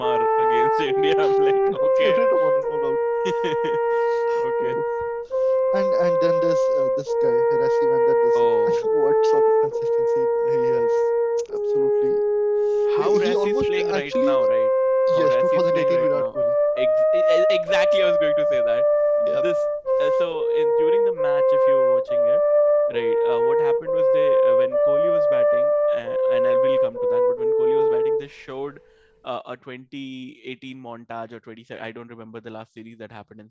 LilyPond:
\new Staff \with { instrumentName = "horn" } { \time 4/4 \tempo 4 = 68 a'4 g'4 c''4 ais'4~ | ais'2 c''2 | ais'2 a'4 ais'4~ | ais'4 gis'2. |
c''2~ c''8 d''8 dis''4 | d''2~ d''8 c''8 ais'4 | c''4 d''4 ais'4 c''4 | d''4. c''4 b'8 a'4 | }